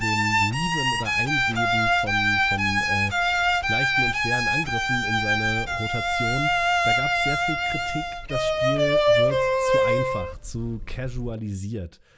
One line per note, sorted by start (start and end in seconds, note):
0.00 0.52 A5
0.52 1.04 A#5
1.05 1.26 G#5
1.26 1.52 G5
1.55 2.06 F5
2.06 2.58 G5
2.58 3.09 G#5
3.10 3.62 F5
3.62 4.13 G5
4.13 4.65 G#5
4.66 5.66 G5
5.66 8.25 F5
8.29 8.78 D#5
8.78 9.30 D5
9.30 10.33 C5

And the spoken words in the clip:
dem Weaven oder Einweben von, von äh, leichten und schweren Angriffen in seine Rotation. Da gab es sehr viel Kritik, das Spiel wird zu einfach, zu casualisiert.